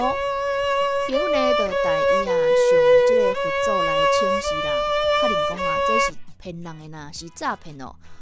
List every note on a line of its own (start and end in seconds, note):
0.00 1.11 C#5
1.13 1.69 D5
1.70 2.26 C#5
2.26 3.34 B4
3.34 4.43 C#5
4.43 5.54 D5
5.58 6.10 C#5